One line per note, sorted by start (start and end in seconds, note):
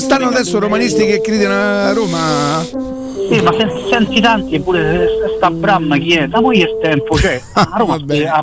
0.00 0.45 C4
0.45 0.67 F3
0.68 0.90 G3
0.90 1.35 A3
1.35 1.80 B3
1.81 2.26 C4
2.26 2.71 B3
2.72 3.14 C4
3.14 3.37 G3
3.38 3.60 A3
3.62 3.83 B3
3.83 4.05 G3
4.06 4.49 C4
4.49 4.71 F#3
4.71 4.94 G#3
4.96 5.41 A3
5.41 6.31 E3
6.32 7.22 A3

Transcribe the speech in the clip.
stanno adesso romanisti che criticano Roma. Sì, ma sen- senti tanti eppure se- sta Bram chi è? Da mo' il tempo c'è. Ah, Roma ha